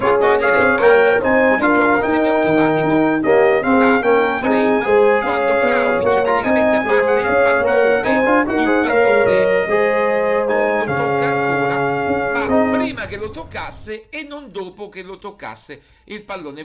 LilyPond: <<
  \new Staff \with { instrumentName = "trumpet" } { \time 4/4 \tempo 4 = 149 cis''8 dis''8 f''4 g''4 gis''4 | f''4 g''2. | dis''4 f''4 g''4 gis''4~ | gis''4 f''2 fis''8 ais''8 |
gis''4. fis''8 f''4 fis''4 | gis''4 fis''4 f''4 dis''4~ | dis''2 gis''4 f''4~ | f''2. dis''4 | }
  \new Staff \with { instrumentName = "horn" } { \time 4/4 gis'4 cis''2 c''4 | ais'1 | g'4 gis'4 ais'4 gis'4 | c''4 cis''2. |
dis''4 c''4 cis''2 | c''4 ais'8 c''8 cis''2 | c''2. gis'4~ | gis'1 | }
  \new Staff \with { instrumentName = "trombone" } { \time 4/4 f'8 fis'8 gis'4 ais'4 dis'4 | f'4 dis'2. | ais4 c'4 cis'4 dis'4 | gis'2. fis'8 f'8 |
dis'4 gis'2 ais'4 | dis'8 f'8 fis'8 gis'8 ais'2 | gis'2 dis'4 cis'4~ | cis'2. dis'4 | }
  \new Staff \with { instrumentName = "tuba" } { \time 4/4 cis'4. c'8 ais4 c'4 | d'4 dis'4 dis4 dis'4 | cis'4 c'4 ais4 c'4 | gis4 cis'4 b4 ais4 |
c'4 gis4 cis'4 ais4 | c'8 d'8 dis'4 ais8 gis8 fis4 | gis2. cis4~ | cis2 cis'4 c'4 | }
>>